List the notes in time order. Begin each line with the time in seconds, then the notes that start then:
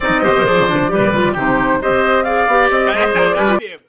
0.00 C4 D#4 D5 D#5
0.23 G4 C5
0.45 F3 G#4 D5
0.68 D4
0.89 G3 G4 B4
1.13 F4
1.32 C3 D#4 G4 C5
1.80 C4 G4 C5 D#5
2.23 G#4 D5 F5
2.47 B3 G4
2.70 C4 D#5
2.93 G#3 G#4 C5
3.13 F3 D5
3.35 G3 G4 B4
3.48 F4